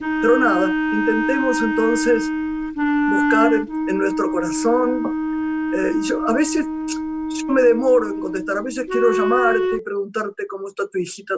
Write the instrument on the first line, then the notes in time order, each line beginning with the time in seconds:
clarinet
0.00 D#4
2.74 D4
3.64 D#4
8.87 F#4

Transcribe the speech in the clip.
pero nada, intentemos entonces buscar en nuestro corazón. Eh, yo a veces yo me demoro en contestar, a veces quiero llamarte y preguntarte cómo está tu hijita